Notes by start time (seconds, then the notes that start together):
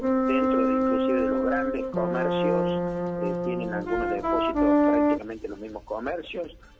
0.00 C4
1.93 F3
3.85 F4
4.22 E4
4.54 D4